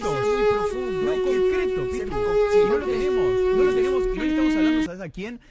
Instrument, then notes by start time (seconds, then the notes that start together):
viola
0.01 G#4
0.70 F#4
2.11 G#4
2.81 F#4
4.16 D#4